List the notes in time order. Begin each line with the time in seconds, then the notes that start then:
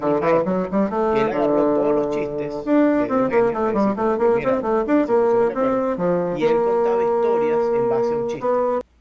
0.00 D3
0.21 E3
0.45 F#3
0.71 G3
0.89 A3
1.31 D3
2.65 D4
3.08 C4
3.30 A#3
3.53 A3
3.73 G3
3.96 A3
4.18 A#3
4.43 C4
4.62 A3
4.86 D4
5.07 A#3
5.54 C4
5.97 F3
6.39 A#3
8.40 B3